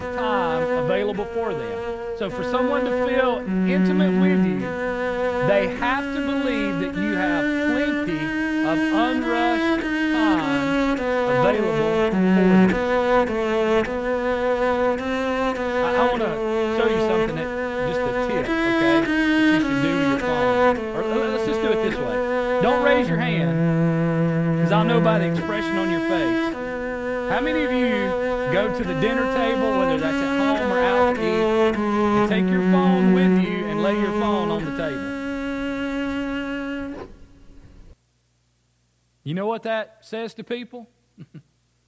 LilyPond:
\new Staff \with { instrumentName = "cello" } { \time 4/4 \tempo 4 = 52 b4 ais4 b4 fis4 | b4 cis'4 d'4 dis'4 | e'8 dis'8 cis'8 b8 a8 fis8 b8 a8 | b4 c'8 b8 a4 b4 |
e'8 dis'8 cis'8 b8 a4 b4 | e2 e'4 b4~ | b4 c'4 cis'8 b8 a8 gis8 | fis4 gis4 cis'2 | }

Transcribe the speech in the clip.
time available for them. So, for someone to feel intimate with you, they have to believe that you have plenty of unrushed time available for them. I, I want to show you something that just a tip, okay, that you should do with your phone. Or let's just do it this way. Don't raise your hand because I'll know by the expression on your face. How many of you go to the dinner table, whether that's at home or out to eat, and take your phone with you and lay your phone on the table? You know what that says to people?